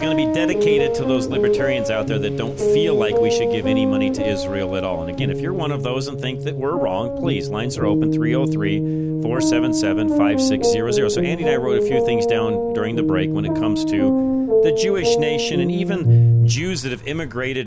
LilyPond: \new Staff \with { instrumentName = "tuba" } { \time 4/4 \tempo 4 = 116 dis'4 gis8 ais8 c'8 gis8 cis'4 | cis4 gis4 ais4 c'4 | cis'2 cis2~ | cis4 cis'4 cis4 dis4~ |
dis2 dis'4. d'8 | c'8 ais8 gis8 f8 ais8 gis8 ais4~ | ais4 dis4 dis'4 c'4 | a4 ais4 f4 ais,4 | }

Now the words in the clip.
going to be dedicated to those libertarians out there that don't feel like we should give any money to Israel at all. And again, if you're one of those and think that we're wrong, please, lines are open 303 477 5600. So, Andy and I wrote a few things down during the break when it comes to the Jewish nation and even Jews that have immigrated